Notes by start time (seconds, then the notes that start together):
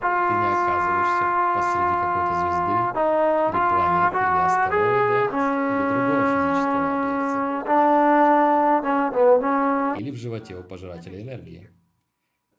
0.02 F4
2.94 D#4
3.53 F4
4.13 F#4
4.71 G#4
5.30 C#4
7.66 D4
8.82 C#4
9.12 B3
9.40 C#4